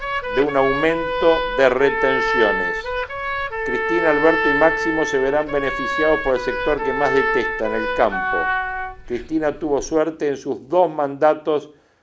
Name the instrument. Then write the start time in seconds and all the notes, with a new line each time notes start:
oboe
0.00 C#5
0.22 B4
0.47 C#5
0.88 B4
1.78 A4
2.83 B4
3.08 C#5
3.50 A4
5.47 C#5
6.33 B4
6.77 A4
7.63 B4
8.10 F#4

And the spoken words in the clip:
de un aumento de retenciones. Cristina, Alberto y Máximo se verán beneficiados por el sector que más detestan, el campo. Cristina tuvo suerte en sus dos mandatos